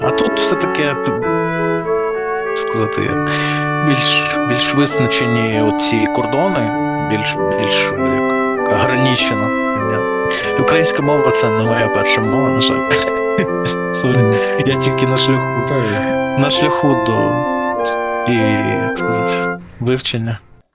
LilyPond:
<<
  \new Staff \with { instrumentName = "trumpet" } { \time 4/4 \tempo 4 = 98 a'2 b'4 cis''4~ | cis''4 d''2. | e''4 fis''2. | d''4 e''4 d''4 e''4 |
d''2 c''4 d''4 | e''2 d''2 | c''2 g''4 a''4~ | a''4 g''2 f''4 | }
  \new Staff \with { instrumentName = "horn" } { \time 4/4 e'4 fis'8 a'4 gis'8 a'4~ | a'1~ | a'1 | b'4 g'4. f'8 e'4 |
a'4 b'4 a'4~ a'16 g'8.~ | g'4 a'2 g'4~ | g'2 c''2 | d''2 c''8 ais'8 a'4 | }
  \new Staff \with { instrumentName = "trombone" } { \time 4/4 cis'2 e'4. fis'8 | g'4 fis'2. | cis'4 d'2.~ | d'4 c'4 d'4 c'4~ |
c'4 b4 e'4 d'4 | c'2. b4 | e'2. f'4~ | f'2 e'4 c'4 | }
  \new Staff \with { instrumentName = "tuba" } { \time 4/4 a8 gis8 fis4 e4 a4~ | a4 d2 d'4 | a4 d'2 d4 | g4 c'4 b4 c'4 |
fis4 gis4 a4 b4 | c'4 a4 f4 g4 | c2 c'4 f'8 e'8 | d'8 c'8 ais4 c'4 f4 | }
>>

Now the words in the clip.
А тут все таке, сказати, як більш більш визначені оці кордони, більш більш як ограничено. Українська мова це не моя перша мова, на жаль. Sorry. Угу. Я тільки на шляху. На шляху до і, як сказати, вивчення